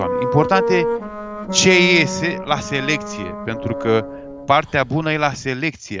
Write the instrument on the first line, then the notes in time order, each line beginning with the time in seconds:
bassoon
0.00 B3
0.51 A#3
0.99 G#3
1.46 F#3
2.50 G#3
3.48 C#3